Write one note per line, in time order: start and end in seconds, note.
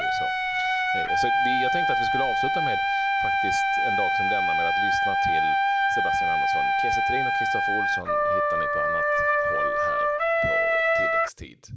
0.00 1.07 F#5
1.07 8.04 G5
8.06 10.19 D5
10.19 11.26 E5